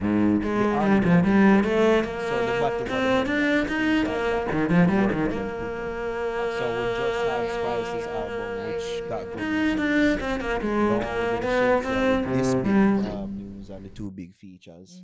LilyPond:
\new Staff \with { instrumentName = "cello" } { \time 4/4 \tempo 4 = 147 gis,4 gis4 g8 f8 g4 | a4 ais2 c'4 | d'4 dis'4 ais4 dis8 f8 | g8 dis8 ais2.~ |
ais1~ | ais2. dis'4 | d'4 c'8 ais8 gis4 ais4 | b4 c'4 c4 g4 | }